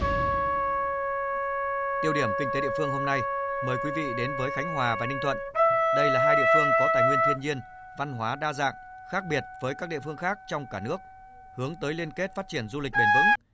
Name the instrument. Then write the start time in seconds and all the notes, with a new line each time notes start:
trumpet
0.00 C#5
5.54 E5
7.38 F#5
12.93 G#5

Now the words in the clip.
Tiêu điểm kinh tế địa phương hôm nay– Mời quý vị đến với Khánh Hòa và Ninh Thuận. Đây là hai địa phương có tài nguyên thiên nhiên, văn hóa đa dạng, khác biệt với các địa phương khác trong cả nước. Hướng tới liên kết phát triển du lịch bền vững,